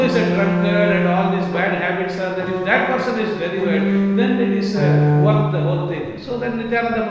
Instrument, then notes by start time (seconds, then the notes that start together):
double bass
0.00 F3
2.43 F#3
3.60 G3
4.77 D3